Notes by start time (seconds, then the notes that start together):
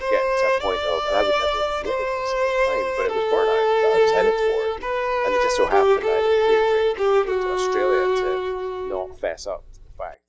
0.00 C5
0.60 D5
1.85 C5
3.08 A4
4.81 B4
5.70 G4
6.02 A4
6.97 G4
7.27 F#4